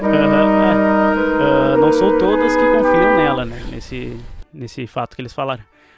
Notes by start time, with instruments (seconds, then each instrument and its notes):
0.00 bassoon G3, clarinet D#4, oboe A#4, flute D#5
1.14 bassoon G#3, flute B4
1.72 bassoon A#3
2.27 bassoon B3, oboe G#4
2.82 oboe G4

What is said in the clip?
Aham, é. Ah, não sou todas que confiam nela, né? Nesse, nesse fato que eles falaram.